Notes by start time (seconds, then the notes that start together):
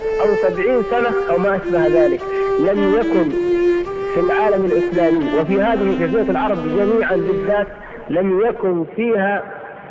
0.00 A4
0.53 G4
1.63 F4
2.19 G4
2.74 D4
3.00 E4
3.31 F4
3.84 G4
4.67 F4
4.91 E4
5.22 D4
5.45 C4
6.53 B3
7.10 G3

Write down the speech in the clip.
أو سبعين سنة أو ما أشبه ذلك. لم يكن في العالم الإسلامي وفي هذه جزيرة العرب جميعا بالذات لم يكن فيها